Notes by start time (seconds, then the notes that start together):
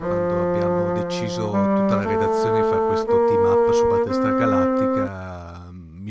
0.00 F3
1.51 G3
2.03 A3
3.06 A#3
4.07 C4